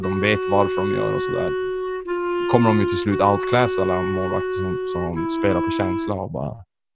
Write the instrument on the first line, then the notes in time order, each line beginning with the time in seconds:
clarinet
0.00 F#4
2.05 F4
3.07 F#4
5.13 E4